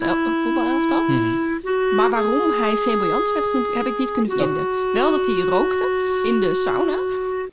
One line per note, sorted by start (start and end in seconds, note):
0.00 1.61 E4
1.63 2.12 F#4
2.12 4.27 G#4
4.27 7.49 F#4